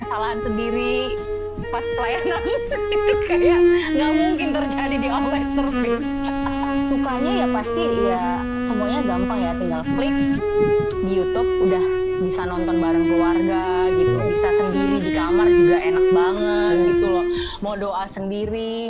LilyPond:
\new Staff \with { instrumentName = "viola" } { \time 4/4 \tempo 4 = 110 gis'2. ais'4~ | ais'4 gis'4 f'4 dis'4 | cis'2~ cis'8 b16 ais16 cis'4~ | cis'4 b4 ais4 b4~ |
b2 cis'4 gis'4 | fis'2. e'4~ | e'4 fis'4 gis'4 cis'8 dis'8 | f'4 fis'4 f'2 | }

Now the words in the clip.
kesalahan sendiri pas pelayanan itu kayak nggak mungkin terjadi di online service sukanya ya pasti ya semuanya gampang ya tinggal klik di YouTube udah bisa nonton bareng keluarga gitu Hmm. bisa sendiri di kamar juga enak banget Hmm. gitu loh. Mau doa sendiri